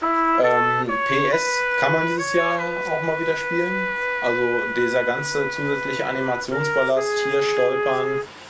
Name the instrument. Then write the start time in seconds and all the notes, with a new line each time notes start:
trumpet
0.02 E4
0.42 A4
0.88 C#5
1.31 B4
2.17 C#5
2.58 B4
6.50 A#4
6.96 G#4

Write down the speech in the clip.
Ähm, PES kann man dieses Jahr auch mal wieder spielen. Also dieser ganze zusätzliche Animationsballast, hier stolpern,